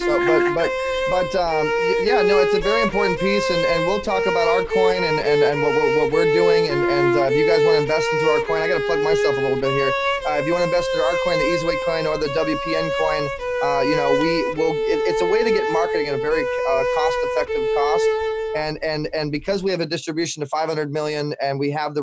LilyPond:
\new Staff \with { instrumentName = "violin" } { \time 4/4 \tempo 4 = 103 f'4 c''4. ais'4 gis'8~ | gis'8 cis''8 ais'8 c''4. ais'4 | a'8 ais'8 a'8 ais'4 a'4 f'8~ | f'8 a'4 ais'4 gis'4.~ |
gis'8 cis''4 c''2~ c''8~ | c''4 cis''2 b'4~ | b'4 a'2. | b'2 a'2 | }